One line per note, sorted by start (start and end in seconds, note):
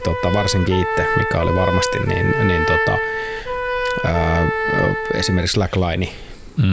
0.00 0.68 B4
0.70 1.38 A4
1.38 2.05 B4
2.05 3.42 A4
3.45 4.12 B4
4.12 5.49 A4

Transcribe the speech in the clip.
tota, varsinkin itse, mikä oli varmasti, niin, niin tota, ää, esimerkiksi slackline mm.